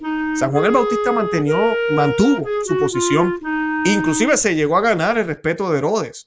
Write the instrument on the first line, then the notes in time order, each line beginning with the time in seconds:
clarinet
0.00 D#4
0.51 G#4
1.45 A#4
2.43 G#4
2.65 F#4
2.90 F4
3.41 D#4